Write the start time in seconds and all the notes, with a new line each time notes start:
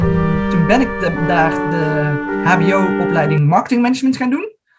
0.00 G3 G4 A#4 D5
1.12 F#3 D4 A4
2.26 G3 G4 A#4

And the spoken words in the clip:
toen ben ik daar de HBO-opleiding marketingmanagement gaan doen.